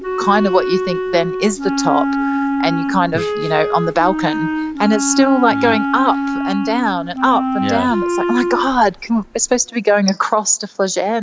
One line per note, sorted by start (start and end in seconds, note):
0.00 1.55 F#4
1.55 3.13 C#4
3.13 3.92 G#4
3.94 4.73 D#4
4.73 7.10 C#4
7.12 7.88 C4
7.88 8.67 F4